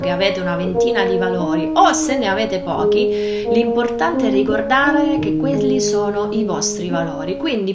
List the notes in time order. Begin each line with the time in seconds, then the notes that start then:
0.00 C#4
0.73 A#3
1.38 D#4
2.05 C#4
2.76 G#3
3.45 A#3
4.12 C4
4.48 C#4
4.83 D#4
5.18 D#3
5.52 G#3
6.89 C#4